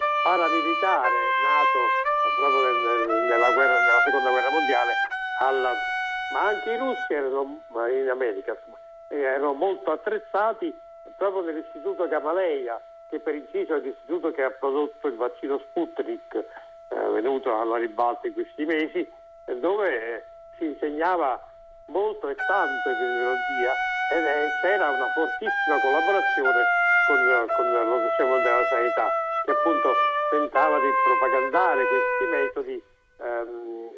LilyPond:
\new Staff \with { instrumentName = "trumpet" } { \time 4/4 \tempo 4 = 59 d''4 c''4 d''4 e''8 f''8 | g''4 fis''2 e''4~ | e''1~ | e''1~ |
e''1~ | e''2 fis''2~ | fis''4 g''4 f''4 e''4~ | e''4 d''4 c''4 b'4 | }